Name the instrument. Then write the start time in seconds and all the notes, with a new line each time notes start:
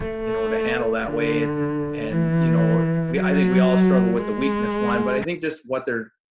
cello
0.00 A3
1.06 D3
2.10 E3
3.14 F#3
4.17 G#3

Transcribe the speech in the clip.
you know, to handle that way. And you know, we I think we all struggle with the weakness one, but I think just what they're